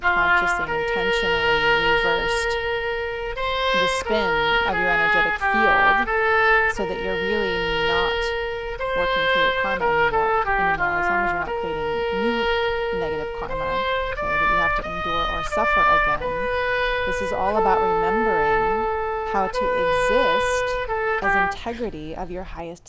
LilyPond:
\new Staff \with { instrumentName = "oboe" } { \time 4/4 \tempo 4 = 89 f'4 ais'2.~ | ais'4 c''4 ais'4 gis'4 | g'4 a'4 ais'2~ | ais'4 c''4. ais'8 a'8 g'8 |
f'4 ais'2. | c''4 d''4 dis''4 d''4 | b'2 a'2~ | a'4 b'2 a'8 g'8 | }